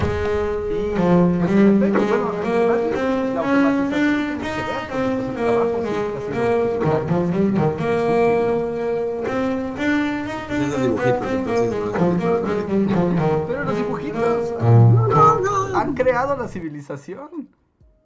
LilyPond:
\new Staff \with { instrumentName = "double bass" } { \time 4/4 \tempo 4 = 123 gis2 f4 g4 | gis4 ais4 c'4 cis'4 | d'4 dis'4 c'4 ais4 | gis4 ais4 dis8 f8 g8 dis8 |
ais2. c'4 | d'4 dis'8 d'8 c'8 b8 c'8 ais8 | gis8 f8 ais8 gis8 g8 f8 dis4 | gis4 ais4 ais,4 dis4 | }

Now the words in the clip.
Y pues en efecto, bueno, en- más bien tiene- la automatización tiene que ver, porque pues el trabajo siempre ha sido utilitario en el sentido de que es útil, ¿no? Tú sí haces dibujitos, entonces no es útil para nadie. Pero los dibujitos han creado la civilización.